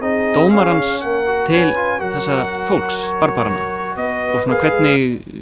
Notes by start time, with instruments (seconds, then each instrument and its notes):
0.00 tuba C4, trombone D#4, horn G#4, trumpet D#5
0.49 trombone C#4, tuba C#4, trumpet F5
1.00 tuba A#3, horn A#4, trumpet F#5
1.26 trombone F#4
1.50 tuba C#4, horn B4, trumpet G#5
1.75 trombone F4
1.98 tuba F#3, trombone F#4, horn A#4, trumpet F#5
3.01 trumpet C#5
3.96 tuba B3, horn B4, trumpet D#5
4.47 tuba A#3, trombone G#4, trumpet F5
4.70 tuba G#3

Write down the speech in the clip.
dómarans til þessara fólks, barbarana og svona hvernig